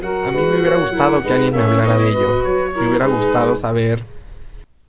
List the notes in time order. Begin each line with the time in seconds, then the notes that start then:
0.00 F#3 F#4 A#4 F#5
0.31 G#3 B4
0.63 A#3 C#5
0.89 F#3 E4 A#4
1.22 G#3 D#4 B4
1.51 A#3 C#4 C#5 E5
1.83 B3 D#4 D#5
1.96 E4
2.10 F#4 B4
2.43 F#3 C#5
2.74 E4 A#4
3.00 G#3 D#4 G#4 B4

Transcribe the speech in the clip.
a mí me hubiera gustado que alguien me hablara de ello, me hubiera gustado saber